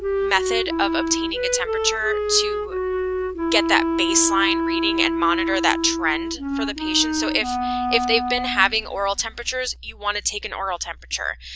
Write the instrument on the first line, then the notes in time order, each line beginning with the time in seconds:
clarinet
0.00 G4
0.33 F#4
0.66 E4
1.33 B4
1.65 A4
2.01 G#4
2.68 F#4
3.34 E4
6.37 C#4
6.75 D#4
7.38 B3